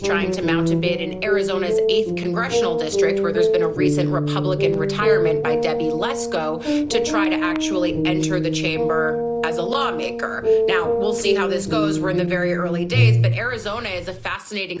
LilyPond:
\new Staff \with { instrumentName = "tuba" } { \time 4/4 \tempo 4 = 144 g8 fis8 e4 fis4 g4 | a4 f4 ais4 g4 | a4 d2 g4 | a4 ais2. |
d'8 ais8 dis'2 dis4~ | dis4 ais2.~ | ais4 a4 ais4 g4 | dis4 f2 ais,4 | }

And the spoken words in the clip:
trying to mount a bid in Arizona's 8th congressional district, where there's been a recent Republican retirement by Debbie Lesko, to try to actually enter the chamber as a lawmaker. Now, we'll see how this goes. We're in the very early days, but Arizona is a fascinating